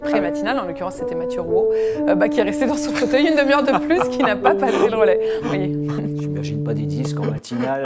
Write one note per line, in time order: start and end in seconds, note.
0.01 0.49 D4
0.49 0.98 C#4
0.99 1.48 B3
1.48 1.94 A3
1.94 3.91 D4
3.95 4.40 B3
4.40 4.90 G3
4.93 5.41 A3
5.41 7.37 D3